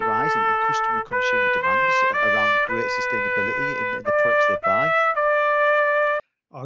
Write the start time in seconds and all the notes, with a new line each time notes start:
0.00 A4
1.11 B4
1.62 C5
2.13 D5
2.68 B4
4.05 D5
4.62 E5
5.15 D5